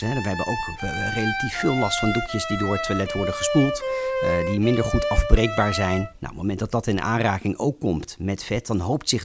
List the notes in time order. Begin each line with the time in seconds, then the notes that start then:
0.00 A5
0.78 G5
1.53 F5
2.28 E5
3.05 D5
3.80 C5
4.63 D5
5.35 E5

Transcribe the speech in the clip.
Hè. We hebben ook relatief veel last van doekjes die door het toilet worden gespoeld. Uh, die minder goed afbreekbaar zijn. Nou, op het moment dat dat in aanraking ook komt met vet, dan hoopt zich